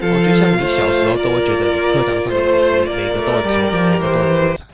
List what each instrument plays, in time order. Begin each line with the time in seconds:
0.00 cello F3, viola F4, violin A4 F5
0.58 cello A3, violin C5
1.14 cello A#3, violin A#4 D5
2.29 cello A3, violin C5
2.85 cello A#3, violin A#4 D5
3.15 cello A3
3.44 cello G3, viola G4
3.72 cello F3
3.99 cello E3, violin C5